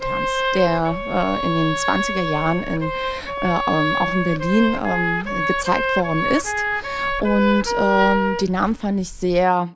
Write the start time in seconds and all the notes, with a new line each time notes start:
0.00 C5
0.84 C#5
2.80 C5
3.25 C#5
4.39 C5
4.84 G#4
5.25 C#5
5.64 C5
6.03 C#5
6.44 G#4
6.83 C#5
7.23 B4
7.65 A#4